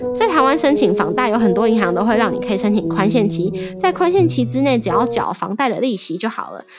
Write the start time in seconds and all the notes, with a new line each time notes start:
0.00 B3
0.36 A#3
0.68 G#3
1.39 A#3
2.11 B3
2.80 E3
3.50 F#3
4.17 B2
4.89 A#3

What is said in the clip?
在台湾申请房贷，有很多银行都会让你可以申请宽限期，在宽限期之内只要缴房贷的利息就好了。